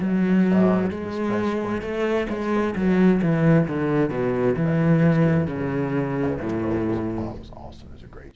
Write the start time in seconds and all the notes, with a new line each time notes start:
0.00 F#3
0.90 G#3
1.81 A3
2.29 G#3
2.75 F#3
3.21 E3
3.67 D3
4.09 B2
4.56 E3
5.47 C#3
6.40 A2